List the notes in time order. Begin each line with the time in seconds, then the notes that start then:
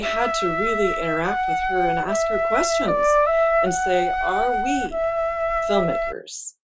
0.02 E5
1.23 F#5
2.06 E5
2.87 D5
3.26 E5
3.65 F#5
4.90 E5